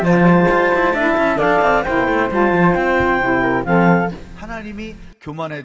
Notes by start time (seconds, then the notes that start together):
0.00 F3 F4 C5 A5
0.50 F4
0.74 E4
0.93 D4 E4 E5
1.17 C#4
1.37 D4 A4 D5 F5
1.61 C4
1.83 A#3 E4 C5 G5
2.07 A3
2.30 G3 F4 A5
2.52 F3
2.73 C4 G5
3.20 C3 E4
3.41 A#4
3.64 F3 C4 A4 F5